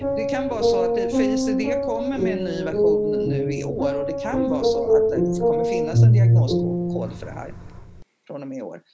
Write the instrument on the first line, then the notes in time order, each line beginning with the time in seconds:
tuba
0.00 C#4
0.60 A#3
1.11 C4
1.63 C#4
2.18 F#3
2.72 G#3
3.25 C#3
3.78 C#4
4.32 C4
4.60 A#3
4.86 A3
5.16 F3
5.40 A#3
5.93 A#2
6.49 F3